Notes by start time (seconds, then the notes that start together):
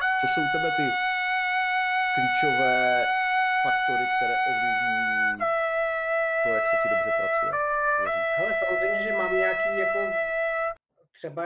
0.00 F#5
5.39 E5
7.52 D5
8.06 E5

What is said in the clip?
Co jsou tebe ty klíčové faktory, které ovlivňují to, jak se ti dobře pracuje, tvoří? Hele, samozřejmě, že mám nějaký jako třeba